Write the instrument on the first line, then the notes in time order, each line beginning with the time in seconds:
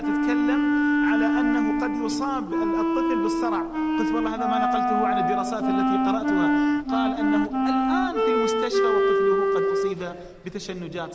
clarinet
0.00 D4
2.47 E4
3.69 D#4
4.34 B3
5.58 C4
6.20 D4
6.84 C4
7.15 D4
7.49 C4
8.12 A4
8.70 G4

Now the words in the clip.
تتكلم على أنه قد يصاب الطفل بالصرع. قلت والله هذا ما نقلته عن الدراسات التي قرأتها. قال أنه الآن في المستشفى وطفله قد أصيب بتشنجات